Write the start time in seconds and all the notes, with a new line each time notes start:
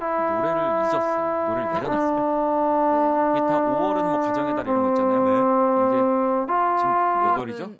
0.00 E4
1.86 D4
4.63 C4
6.47 F4